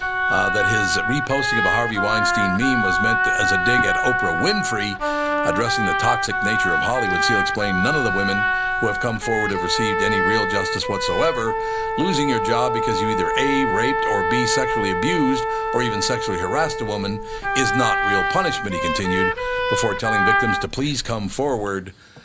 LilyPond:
\new Staff \with { instrumentName = "oboe" } { \time 4/4 \tempo 4 = 93 fis'2 gis'4 f'4 | fis'2.~ fis'8. d'16~ | d'8. g'4 fis'4 g'4 fis'16~ | fis'2~ fis'16 gis'8 a'4~ a'16~ |
a'8. b'4 a'2~ a'16~ | a'1~ | a'2. g'4~ | g'4 c''8 a'8 b'4 g'4 | }